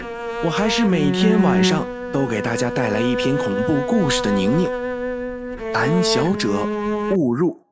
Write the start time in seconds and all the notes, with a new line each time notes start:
0.00 A#3
0.90 F#3
1.77 B3
5.58 A3
6.26 G#3